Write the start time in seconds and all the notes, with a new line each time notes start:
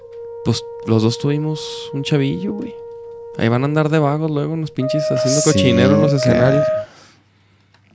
0.00 A#4
4.79 D#5
5.47 C#5
6.15 D#5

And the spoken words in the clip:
pues, los dos tuvimos un chavillo, güey. Ahí van a andar de vagos luego en los pinches haciendo cochinero en los escenarios. cara.